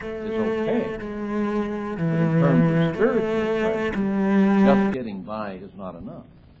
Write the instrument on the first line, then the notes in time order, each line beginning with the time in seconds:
cello
0.01 A3
0.99 G#3
1.97 E3
2.94 A3
3.94 G3